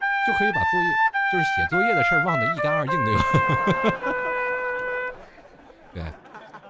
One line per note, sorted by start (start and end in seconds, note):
0.00 0.53 G5
0.53 1.11 A5
1.13 1.70 G5
1.71 2.27 F5
2.27 2.55 E5
2.57 2.86 D5
2.87 4.01 C5
4.01 5.16 B4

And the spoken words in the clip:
就可以把作业就是写作业的事儿忘得一干二净，对吧？对。